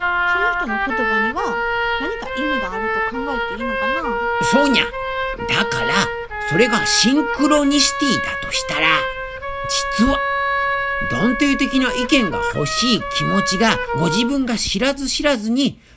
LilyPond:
\new Staff \with { instrumentName = "oboe" } { \time 4/4 \tempo 4 = 134 f'4. g'8 a'4 ais'4~ | ais'4 c''4 a'4 ais'4 | c''4 ais'2 c''4 | ais'2 gis'2 |
ais'8 c''8 cis''2 c''4~ | c''4 cis''2.~ | cis''2~ cis''8 b'8 cis''8 ais'8 | dis''4 cis''4. b'8 ais'4 | }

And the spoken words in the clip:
その人の言葉には何か意味があると考えていいのかな？そうにゃ。だから、それがシンクロニシティだとしたら、実は、断定的な意見が欲しい気持ちが、ご自分が知らず知らずに、